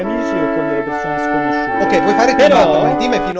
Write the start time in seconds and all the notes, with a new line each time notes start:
0.00 C#4 E4 A4 E5
0.86 D4 F#5
1.66 C#4 E4 G5
2.49 D4 F#4 F#5
2.91 G#4 B4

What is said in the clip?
amici o con delle persone sconosciute. Ok, puoi fare team però, up, ma il team è fino